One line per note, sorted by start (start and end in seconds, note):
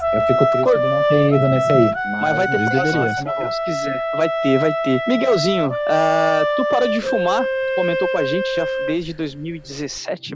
0.00 0.65 E5
0.65 1.30 D5
1.30 1.93 E5
1.93 3.24 F#5
3.25 5.69 E5
5.69 7.00 D5
7.02 8.98 C5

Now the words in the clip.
Eu fico triste Cor... de não ter ido nesse aí. Mas, mas vai ter próximo, se Deus quiser. Vai ter, vai ter. Miguelzinho, uh, tu parou de fumar comentou com a gente já desde 2017,